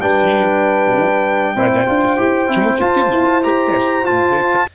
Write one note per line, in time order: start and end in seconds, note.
0.00 1.55 G3
0.00 1.56 D4
0.00 1.55 B4
0.00 2.80 G5
1.55 1.86 C4
1.55 1.85 E4
1.55 4.67 C5
1.85 2.17 D4
1.85 2.17 F4
2.17 2.48 E4
2.17 2.47 G4
2.47 2.79 C4
2.47 2.78 E4
2.79 3.10 F4
2.79 3.42 F4
2.79 3.42 A5
3.10 4.02 E4
3.42 4.05 G4
3.42 4.05 A#5
4.02 4.65 F4
4.02 4.67 F4
4.02 4.68 A5